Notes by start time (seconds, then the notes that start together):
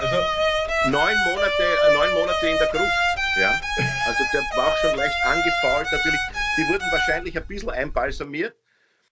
0.00 D#5
0.68 E5
0.92 F#5
1.36 D5
2.26 D#5
2.74 F5
3.16 G5
3.62 G#5
4.51 D#5
4.97 F5
5.84 F#5
6.34 G#5
6.79 F#5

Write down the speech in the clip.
Also, neun Monate, äh, neun Monate in der Gruft. Ja, also der war auch schon leicht angefault. Natürlich, die wurden wahrscheinlich ein bisschen einbalsamiert,